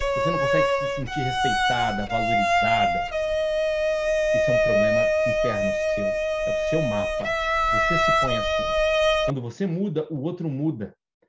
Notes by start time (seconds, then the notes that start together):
0.00 C#5
1.06 F#5
2.09 F5
3.11 D#5
7.24 E5
8.27 D#5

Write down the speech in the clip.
se você não consegue se sentir respeitada, valorizada, isso é um problema interno seu. É o seu mapa. Você se põe assim. Quando você muda, o outro muda.